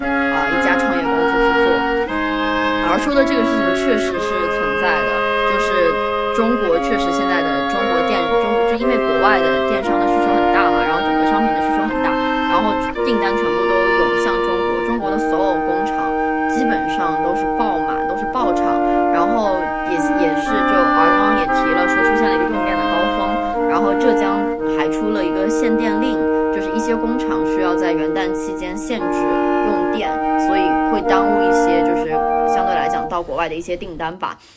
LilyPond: <<
  \new Staff \with { instrumentName = "flute" } { \time 4/4 \tempo 4 = 58 f''4 fis''4 gis''4 e''4 | dis''2~ dis''8 f''4.~ | f''8 e''4 f''4 g''4 a''8~ | a''8 ais''2 g''4.~ |
g''4.~ g''16 f''4 g''4~ g''16~ | g''4.~ g''16 f''2 g''16~ | g''1 | gis''4 g''4 f''4 g''4 | }
  \new Staff \with { instrumentName = "oboe" } { \time 4/4 gis'4 ais'4 c''4 cis''4 | c''2~ c''8 cis''4.~ | cis''8 c''4 ais'2 c''8~ | c''8 d''2 ais'4.~ |
ais'2.~ ais'8. d''16~ | d''8. g'4 c''4 ais'4~ ais'16~ | ais'1~ | ais'1 | }
  \new Staff \with { instrumentName = "clarinet" } { \time 4/4 cis'2 dis'4 e'8 fis'8 | gis'2.~ gis'8 ais'8~ | ais'8 g'4 f'4 dis'4.~ | dis'8 f'2 dis'4.~ |
dis'4.~ dis'16 f'4 dis'4 d'16~ | d'8. dis'2 d'4 dis'16~ | dis'1 | f'4 dis'4 d'4 ais4 | }
  \new Staff \with { instrumentName = "bassoon" } { \time 4/4 cis'8 c'8 ais4 gis4 cis'4 | gis2~ gis8 cis'4 c'8 | ais8 c'4 d'4 dis'4 c'8~ | c'8 ais2 dis4.~ |
dis4.~ dis16 d'4 dis'8 d'8 c'16~ | c'16 b8 c'8 ais8 gis4 ais4 dis16~ | dis1 | d'4 dis'4 ais4 dis4 | }
>>